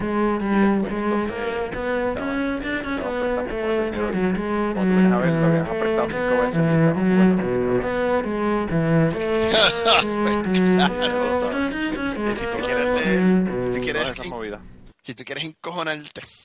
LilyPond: \new Staff \with { instrumentName = "cello" } { \time 4/4 \tempo 4 = 138 gis4 g4 gis4 ais4 | b4 cis'4 d'8 cis'8 b4 | a4 gis8 fis8 gis4 fis4 | e4 a4 b4 e4 |
fis4 b,4 b4 gis4 | e4 a4 ais4 gis4 | fis4 b4. cis'8 dis'8 cis'8 | gis8 ais8 b4 fis4 b,4 | }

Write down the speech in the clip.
y después entonces eh, daban eh, daban préstamos con ese dinero y cuando tú vienes a ver lo habían prestado cinco veces y estaban jugando con dinero que no existe. Pues ya claro. tú sabes, Eh, si tú Todas quieres esas- leer, si tú quieres, esas movidas. Si tú quieres encojonarte,